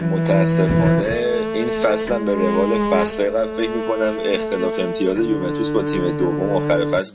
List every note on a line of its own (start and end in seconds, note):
0.00 1.03 E3
1.03 2.07 A3
2.09 3.09 G#3
3.09 5.16 A3
5.16 6.97 D3